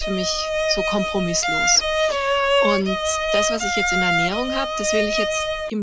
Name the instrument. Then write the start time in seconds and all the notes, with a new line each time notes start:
violin
0.01 D#5
1.42 F5
1.80 D#5
2.10 C#5
2.85 D#5
3.59 F5
4.31 D#5